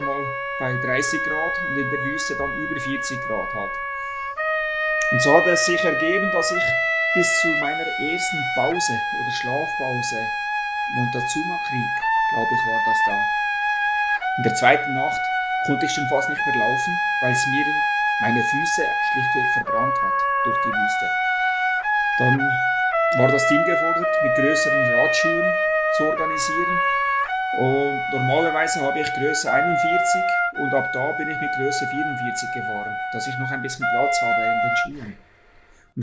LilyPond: \new Staff \with { instrumentName = "trumpet" } { \time 4/4 \tempo 4 = 55 cis''1 | dis''2 e''4 fis''4 | gis''2. a''4 | gis''4 fis''2 gis''4~ |
gis''2 cis''4 fis''4 | gis''8 fis''8 e''4 dis''2 | cis''4 fis''2 f''4 | fis''2. f''4 | }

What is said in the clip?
mal bei 30 Grad und in der Wüste dann über 40 Grad halt. Und so hat es sich ergeben, dass ich bis zu meiner ersten Pause oder Schlafpause, Montezuma-Krieg, glaube ich, war das da. In der zweiten Nacht konnte ich schon fast nicht mehr laufen, weil es mir meine Füße schlichtweg verbrannt hat durch die Wüste. Dann war das Team gefordert, mit größeren Radschuhen zu organisieren. Und normalerweise habe ich Größe 41 und ab da bin ich mit Größe 44 gefahren, dass ich noch ein bisschen Platz habe in den Schuhen. Und